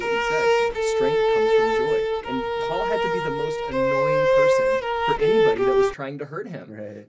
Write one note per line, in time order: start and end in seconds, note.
0.00 0.71 A#4
0.74 2.22 A4
2.23 3.71 A#4
3.71 4.81 C5
4.81 5.18 A#4
5.19 5.56 A4
5.57 5.94 G4